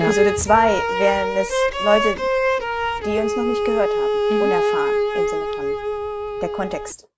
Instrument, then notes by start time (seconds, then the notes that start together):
violin
0.00 G#4
0.46 A#4
1.49 C5
1.72 C#5
2.17 C5
2.59 A#4
3.01 G#4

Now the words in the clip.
Episode zwei wären es Leute, die uns noch nicht gehört haben. Mhm. Unerfahren im Sinne von der Kontext.